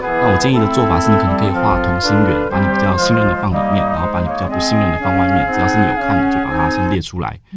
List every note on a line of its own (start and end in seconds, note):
0.00 0.49 E3
0.00 0.50 B3
0.00 0.52 G#4
0.00 0.50 B4
0.49 0.98 A2
0.49 1.99 C4
0.49 1.52 E4
0.49 2.00 A4
1.02 1.25 A3
1.25 1.50 G3
1.52 2.01 F3
1.52 2.50 F4
2.00 2.50 D3
2.00 2.48 D4
2.00 2.49 B4
2.48 2.97 C3
2.48 2.96 G3
2.48 2.96 G4
2.48 3.49 C5
2.96 3.46 F3
2.96 3.46 G#3
2.96 3.46 F4
3.50 3.98 G3
3.50 3.98 A#3
3.50 4.50 D#4
3.50 3.99 D#5
3.98 4.23 G#3
3.98 4.98 G#3
3.98 4.26 C5
4.23 4.47 A#3
4.23 4.49 C#5
4.47 4.97 C4
4.47 6.95 G#4
4.47 4.98 D#5
4.99 5.45 C#4
4.99 5.48 C#4
4.99 5.49 F5
5.45 5.95 C4
5.45 5.98 D#4
5.45 5.96 F#5
5.96 6.47 C#4
5.96 6.20 F5
6.20 6.44 F#5
6.47 6.95 C4
6.47 6.95 D#4
6.47 6.95 G#5